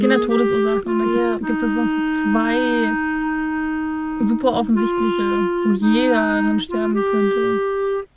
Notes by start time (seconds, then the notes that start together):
0.00 G#4
0.28 G4
0.84 F4
1.39 D#4
4.73 F4
5.78 D#4
6.68 F4
6.93 G4